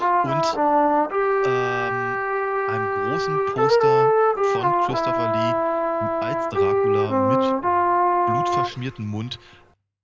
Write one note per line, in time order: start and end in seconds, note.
0.00 0.27 F4
0.27 0.54 E4
0.55 1.09 D4
1.10 3.56 G4
3.57 3.68 A4
3.68 3.80 A#4
3.80 4.35 A4
4.36 4.62 G4
4.62 4.89 F4
4.92 6.54 E4
6.54 7.08 G4
7.08 7.62 C4
7.62 8.71 F4